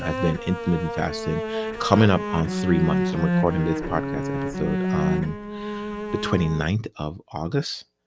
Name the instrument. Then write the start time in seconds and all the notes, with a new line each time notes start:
cello
0.00 C4
0.35 A#3
1.04 A3
1.74 A#3
2.08 G#3
2.46 F#3
3.14 F3
3.47 D#3
3.86 C#3
4.53 F#3
5.24 G#3